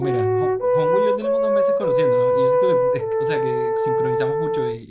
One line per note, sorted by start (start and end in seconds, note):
0.00 0.59 F#4
0.59 1.19 B4
1.21 1.80 C#5
1.80 2.98 B4
2.98 4.78 A4